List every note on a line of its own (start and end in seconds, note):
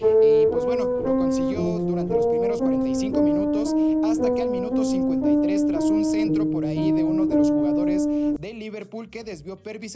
0.01 0.51 A3
0.51 1.03 B3
1.04 1.56 C4
1.56 2.08 F3
2.09 2.59 A#3
2.59 3.11 C4
3.13 3.65 D4
3.65 4.17 D#4
4.19 4.70 B3
4.70 5.21 C4
5.21 5.73 D4
5.74 6.25 D#4
6.25 6.76 D#3
6.76 7.28 D#4
7.30 8.34 D4